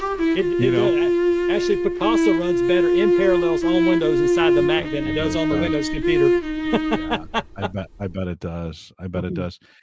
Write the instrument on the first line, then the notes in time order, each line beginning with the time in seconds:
viola
0.00 G4
0.18 E4
0.38 F4
2.01 E4
2.41 F4
3.61 E4
4.01 F4
4.83 D#4
6.02 F4
6.41 D#4